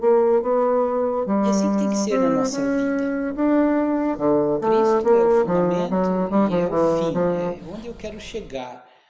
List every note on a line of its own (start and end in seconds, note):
0.00 0.42 A#3
0.42 1.26 B3
1.26 2.09 G3
2.09 2.51 C4
2.51 3.35 C#4
3.35 4.17 D4
4.17 4.59 D3
4.60 5.02 A3
5.03 5.45 A#3
5.46 5.88 F3
5.90 6.30 F#3
6.30 6.49 G3
6.49 6.69 F3
6.69 7.11 E3
7.13 7.55 F3